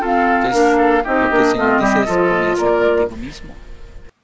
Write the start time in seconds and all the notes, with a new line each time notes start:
0.00 C4 F4 A4 F5
0.50 A#3 D4 A#4
0.77 A4
1.04 C4 D#4 G4 D#5
1.29 A#3 D4
1.56 A3 C4 F4
1.79 G3 G4
2.05 F3 F4 A4
2.57 A#3 A#4 D5